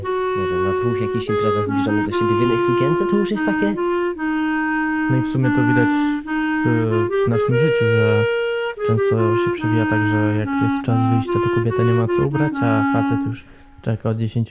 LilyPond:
\new Staff \with { instrumentName = "clarinet" } { \time 4/4 \tempo 4 = 144 fis'2. gis'4 | cis'8 dis'8 f'2. | dis'4 f'4 dis'2~ | dis'4 d'2 dis'4~ |
dis'8 f'8 g'8 gis'8 ais'2~ | ais'4 gis'8 g'8 f'4 dis'4~ | dis'4 cis'4 c'4 f'4 | fis'4 f'8 dis'8 cis'2 | }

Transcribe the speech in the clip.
nie wiem, na dwóch jakichś imprezach zbliżonych do siebie w jednej sukience, to już jest takie. No i w sumie to widać w, w naszym życiu, że często się przewija tak, że jak jest czas wyjścia, to kobieta nie ma co ubrać, a facet już czeka od 10